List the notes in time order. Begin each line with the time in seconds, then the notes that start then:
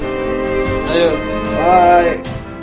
0.00 C4 D#4 G4 C5
1.05 G#3 C5 D#5